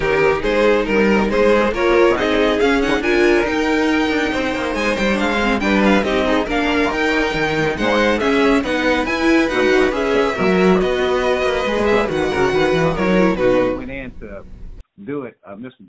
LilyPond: <<
  \new Staff \with { instrumentName = "violin" } { \time 4/4 \tempo 4 = 139 ais'4 c''4 ais'4 c''4 | cis''4 dis''4 f''8 fis''8 gis''4 | g''2. gis''8 g''8 | f''4 g''8 f''8 dis''4 f''4 |
g''2 fis''4 e''4 | fis''4 gis''4 fis''4 e''4~ | e''4 dis''2~ dis''8 e''8 | fis''2 cis''4 b'4 | }
  \new Staff \with { instrumentName = "violin" } { \time 4/4 g'4 gis'4 ais'4 gis'4 | ais'4 gis'2 ais'4~ | ais'2 c''2~ | c''4 b'4 g'8 dis'8 ais'4~ |
ais'2 c''4 gis'4 | b'1 | ais'4 b'2.~ | b'8 ais'8 b'4 ais'4 fis'4 | }
  \new Staff \with { instrumentName = "viola" } { \time 4/4 dis'1 | f'4 dis'4 cis'8 dis'8 f'4 | dis'1 | d'8 c'8 d'4 dis'8 gis'8 d'4 |
dis'2. cis'4 | dis'4 e'4 fis'4 gis'4 | fis'2. gis'4 | fis'2 e'16 dis'16 e'8 dis'4 | }
  \new Staff \with { instrumentName = "cello" } { \time 4/4 dis4 gis4 g4 gis4 | ais4 c'4 cis'4 d'4 | dis'4. d'8 c'8 ais8 gis8 g8 | gis4 g4 c'4 ais4 |
dis'4 dis4 gis4 cis'4 | b4 e'4 dis'4 cis'4 | fis4 b4. ais8 gis4 | dis8 cis8 dis8 e8 fis4 b,4 | }
>>